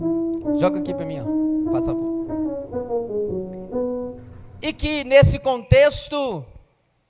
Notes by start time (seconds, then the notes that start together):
0.00 E4
0.44 D4
0.85 C#4
1.24 D#4
1.65 E4
2.29 D#4
2.45 C#4
2.72 B3
2.88 A#3
3.08 G#3
3.29 F#3
3.71 B3